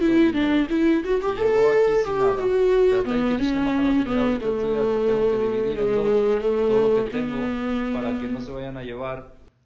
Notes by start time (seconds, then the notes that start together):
0.00 E4
0.33 D4
0.70 E4
1.04 F#4
1.21 G4
1.37 A4
2.04 G4
2.38 F#4
3.05 B3
3.39 C#4
4.05 B3
4.41 A3
5.75 G#3
6.40 A3
7.12 B3